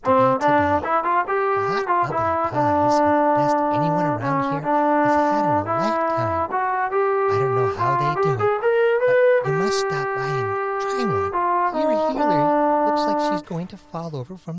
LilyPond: \new Staff \with { instrumentName = "trombone" } { \time 4/4 \tempo 4 = 143 c'4 d'4 e'8 f'8 g'4~ | g'8 f'8 e'4 d'2~ | d'2 cis'4 d'4~ | d'4. e'2 fis'8~ |
fis'8 g'2 f'4 g'8 | gis'8 ais'4 b'4 g'4.~ | g'2. f'4 | dis'4 d'2. | }